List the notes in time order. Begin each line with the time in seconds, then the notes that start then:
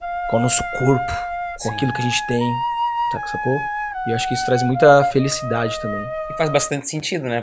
0.00 F5
1.59 G#5
2.39 A#5
3.15 G#5
3.93 F#5
4.73 F5
5.16 D#5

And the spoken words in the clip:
com o nosso corpo, com Sim. aquilo que a gente tem, tá- sacou? E eu acho que isso traz muita felicidade também. E faz bastante sentido, né?